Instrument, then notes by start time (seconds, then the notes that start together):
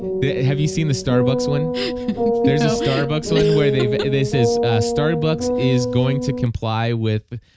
tuba
0.00 F#3
1.08 B3
2.16 A#3
3.25 G#3
4.31 A#3
5.39 B3